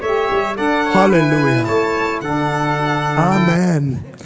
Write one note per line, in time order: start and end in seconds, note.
0.00 0.29 A3
0.00 0.54 G4
0.00 0.55 C#5
0.00 0.56 E5
0.30 0.58 G3
0.54 1.12 D4
0.54 1.09 A4
0.54 0.83 D5
0.54 1.11 F#5
0.84 1.09 C#5
1.09 1.67 E4
1.09 2.24 E4
1.09 1.64 B4
1.09 1.64 G#5
1.64 2.21 A3
1.64 2.21 C#5
1.64 2.19 A5
2.21 3.56 D3
2.21 3.29 D4
2.21 3.56 A4
2.21 3.30 F#5
3.29 3.56 E4
3.29 3.56 G5